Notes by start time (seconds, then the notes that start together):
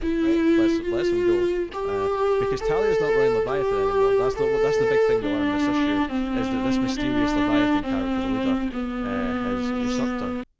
0.02 E4
0.83 F4
1.72 G4
2.60 A4
3.47 G4
4.36 A4
5.22 D4
6.08 C4
6.96 D4
7.83 C4
8.72 B3